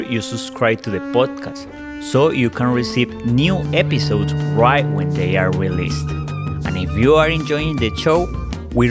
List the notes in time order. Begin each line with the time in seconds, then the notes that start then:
0.00 C4
0.82 C#4
1.69 D4
2.54 A3
3.37 D3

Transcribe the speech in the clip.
you subscribe to the podcast so you can receive new episodes right when they are released. And if you are enjoying the show, we